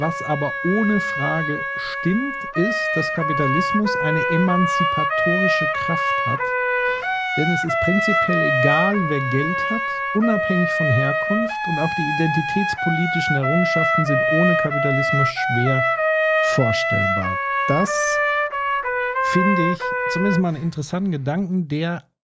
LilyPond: \new Staff \with { instrumentName = "trumpet" } { \time 4/4 \tempo 4 = 94 cis''1 | dis''4 cis''4 b'4 cis''4 | dis''4 cis''4 b'4 fis''4 | e''4 dis''4 cis''2 |
dis''2 gis''2 | fis''4 e''4 dis''4 e''4 | fis''8 e''8 dis''4 e''4 cis''4 | d''4 cis''8 b'8 c''4 b'4 | }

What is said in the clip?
Was aber ohne Frage stimmt, ist, dass Kapitalismus eine emanzipatorische Kraft hat. Denn es ist prinzipiell egal, wer Geld hat, unabhängig von Herkunft und auch die identitätspolitischen Errungenschaften sind ohne Kapitalismus schwer vorstellbar. Das finde ich zumindest mal einen interessanten Gedanken, der